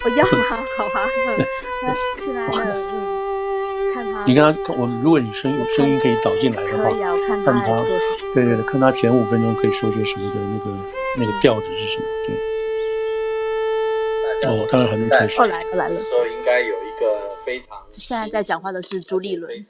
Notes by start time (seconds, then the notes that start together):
0.00 B4
0.53 C5
1.63 B4
2.18 G4
5.43 A4
6.55 G4
7.64 A4
8.20 G4
10.92 C5
11.17 A#4
11.47 A4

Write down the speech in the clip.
我要 吗？好啊，他现在呢，嗯，看他，你看他，我如果你声音声音可以导进来的话，可以啊，我看他做什么。对对对，看他前五分钟可以说些什么的那个那个调子是什么？对。哦，当然还没开始。后来来了。说应该有一个非常。现在在讲话的是朱立伦。